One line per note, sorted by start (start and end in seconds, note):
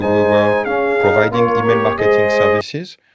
0.00 0.66 G#3
0.00 0.66 D#4
0.00 0.64 C5
0.00 0.64 G#5
0.64 1.31 C#4
0.64 0.99 C#4
0.64 1.30 G#4
0.64 1.30 F5
1.01 1.31 D#4
1.31 1.97 A#3
1.31 1.64 F4
1.31 1.97 A#4
1.31 1.97 C#5
1.67 1.98 G4
1.97 2.61 G#3
1.97 2.61 G#4
1.97 2.61 C5
1.97 2.61 D#5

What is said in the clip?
we were providing email marketing services